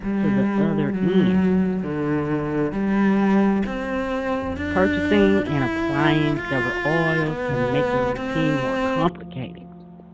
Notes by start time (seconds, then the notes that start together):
0.03 G3
0.93 F#3
1.83 D3
2.71 G3
3.66 C4
4.57 D4
5.45 E4
6.36 F4
7.26 B3
8.16 C4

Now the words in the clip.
to the other ends. Purchasing and applying several oils can make your routine more complicated.